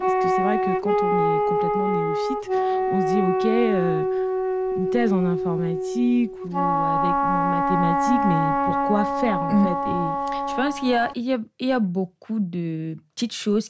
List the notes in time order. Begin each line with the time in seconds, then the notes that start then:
0.00 F#4
0.82 G#4
2.43 F#4
6.48 C#4